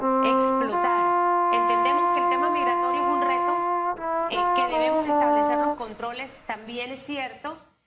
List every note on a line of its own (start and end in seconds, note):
0.00 0.71 C4
0.71 3.96 F4
3.96 4.32 E4
4.33 4.70 F4
4.70 5.05 D#4
5.05 5.77 D4